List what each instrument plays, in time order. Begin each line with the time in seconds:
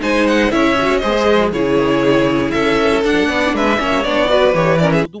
0.00 cello G#3, viola D#4, violin C5 G#5
0.26 violin F#5
0.50 cello C#4, viola E4, violin C#5 E5
0.78 viola F#4
0.97 viola G#4, violin C5 D#5
1.03 cello G#3
1.51 cello C#3, viola E4, violin G#4 C#5
2.51 cello C#4, violin A4 E5
3.03 viola D4, cello D4, violin F#5
3.29 cello B3, violin D5
3.52 cello G#3, violin B4 E5
3.77 cello A#3, viola C#4, violin C#5
4.04 cello B3, viola D4, violin D5
4.28 viola F#4, violin B4
4.54 cello E3, viola G4, violin C#5
4.78 viola C#4, violin A#4 D5
4.92 violin G#4 E5